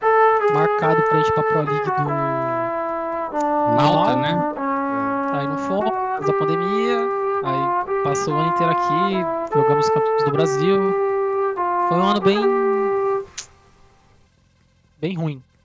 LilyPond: \new Staff \with { instrumentName = "trombone" } { \time 4/4 \tempo 4 = 145 a'4 gis'4 a'2 | gis'8 fis'8 e'2. | d'2. cis'4~ | cis'2 fis'4 g'4~ |
g'2 f'4 g'4 | f'2 e'4 a'4~ | a'4 g'2. | f'4. g'16 gis'16 g'2 | }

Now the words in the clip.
marcado pra gente ir pra Pro League do. Malta, Malta. né? É. Aí não fomos, por causa da pandemia. Aí passou o ano inteiro aqui, jogamos os campos do Brasil. Foi um ano bem. bem ruim,